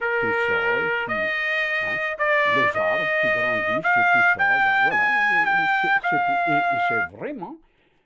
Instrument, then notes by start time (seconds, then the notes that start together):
trumpet
0.00 A#4
1.08 D#5
2.18 D5
2.73 D#5
3.83 F5
4.38 G5
4.91 G#5
5.45 G5
6.02 F5